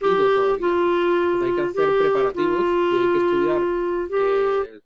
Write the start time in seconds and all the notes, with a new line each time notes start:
0.01 G4
0.59 F4
1.74 G4
2.34 F4
4.09 G4